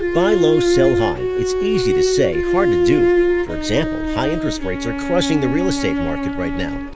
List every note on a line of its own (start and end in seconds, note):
0.00 1.15 F4
1.16 2.31 F#4
2.31 3.47 F4
3.47 4.59 D#4
4.59 6.90 C#4